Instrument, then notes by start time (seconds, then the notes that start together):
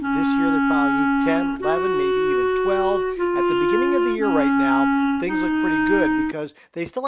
clarinet
0.00 C#4
1.59 F#4
3.16 F4
4.18 C#4
5.26 D#4